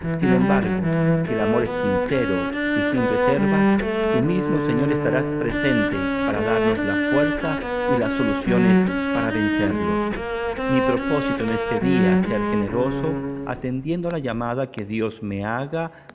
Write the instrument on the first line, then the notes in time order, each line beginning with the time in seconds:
cello
0.02 E3
0.22 F#3
0.41 G3
0.63 F#3
0.82 E3
1.27 A3
1.66 B3
2.11 C#4
2.53 D4
2.95 B3
3.36 G3
3.81 A3
4.23 D3
5.51 D4
5.92 C#4
6.34 A3
6.76 D4
7.40 C#4
7.61 B3
8.01 C#4
8.45 F#3
8.87 C#4
9.29 D#4
9.70 G#3
10.16 A#3
10.57 C4
10.97 C#4
11.39 A#3
11.81 F#3
12.25 G#3
12.68 C#3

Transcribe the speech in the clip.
Sin embargo, si el amor es sincero y sin reservas, tú mismo, Señor, estarás presente para darnos la fuerza y las soluciones para vencerlos. Mi propósito en este día, ser generoso, atendiendo a la llamada que Dios me haga